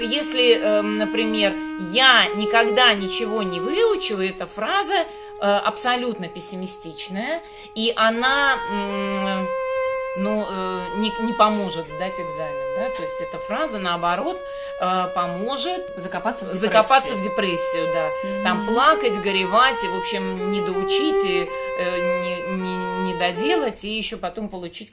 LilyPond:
\new Staff \with { instrumentName = "violin" } { \time 4/4 \tempo 4 = 81 dis'2. gis'4 | fis'2 gis'2~ | gis'2. ais'4 | c''2 ais'2 |
c''2. cis''4~ | cis''2. c''4~ | c''4 ais'8 gis'8 ais'4. gis'8 | g'4 c''4. ais'4 a'8 | }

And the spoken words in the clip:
если, э, например, я никогда ничего не выучу, эта фраза э, абсолютно пессимистичная, и она... Э, ну, э, не, не поможет сдать экзамен, да, то есть эта фраза, наоборот, э, поможет закопаться в депрессию, закопаться в депрессию да, mm там плакать, горевать, и, в общем, не доучить, и э, не, не, не доделать, и еще потом получить